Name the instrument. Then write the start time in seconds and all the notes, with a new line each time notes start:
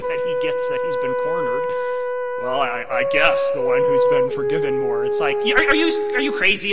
horn
0.00 B4
2.87 C#5
3.57 B4
4.28 G#4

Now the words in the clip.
that he gets that he's been cornered. Well, I, I guess the one who's been forgiven more. It's like, are, are, you are you crazy?